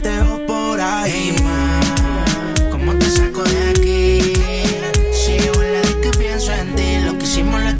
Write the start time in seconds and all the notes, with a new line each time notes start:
0.00 D4
1.11 C#4
2.21 D#4
2.79 F4
3.32 F#4
4.42 G#4
6.66 C#4